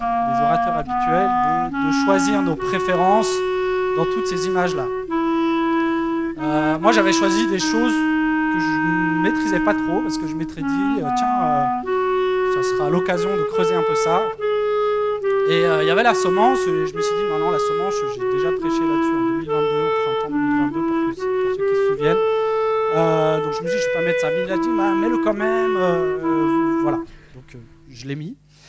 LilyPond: \new Staff \with { instrumentName = "clarinet" } { \time 4/4 \tempo 4 = 71 ais4 b4 cis'4 fis'4~ | fis'2 e'4. dis'8 | e'4 dis'2.~ | dis'8 cis'8 b4 fis'4. gis'8 |
a'4 gis'4 g'4 fis'4 | gis'4. fis'8 e'4 a'4 | d'8 e'8 fis'8 g'8 a'2 | b'4 e'4 fis'4 e'4 | }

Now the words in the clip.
des orateurs habituels de, choisir nos préférences dans toutes ces images-là. Euh, moi, j'avais choisi des choses que je ne maîtrisais pas trop, parce que je m'étais dit, tiens, ça sera l'occasion de creuser un peu ça. Et euh, il y avait la semence, et je me suis dit, maintenant, la semence, j'ai déjà prêché là-dessus en 2022, au printemps 2022, pour, que, pour ceux qui se souviennent. Euh, donc je me suis dit, je ne vais pas ça. Mais il a dit, bah, mets-le quand même. Euh, voilà. Donc je l'ai mis.